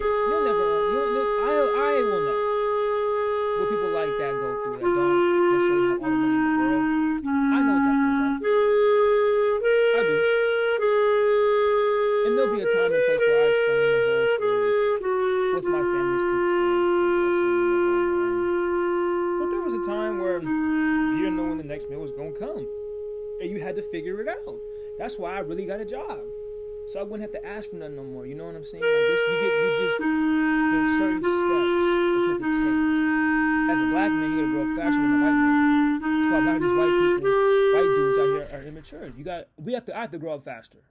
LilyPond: \new Staff \with { instrumentName = "clarinet" } { \time 4/4 \tempo 4 = 50 gis'1 | f'4 dis'4 cis'4 gis'4 | ais'4 gis'4. ais'16 b'16 ais'4 | gis'8 fis'8 f'2.~ |
f'4 dis'4 gis'2~ | gis'1 | ais'4 dis'4 f'4 dis'4~ | dis'4 d'4 dis'8 f'8 g'4 | }